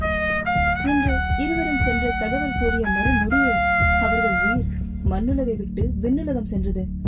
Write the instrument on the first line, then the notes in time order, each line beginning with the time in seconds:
trumpet
0.00 D#5
0.45 F5
0.75 F#5
0.86 G#5
1.08 F#5
2.83 G#5
3.30 F5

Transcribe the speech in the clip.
என்று இருவரும் சென்று தகவல் கூறிய மறுநொடியே அவர்கள் உயிர் மண்ணுலகை விட்டு விண்ணுலகம் சென்றது.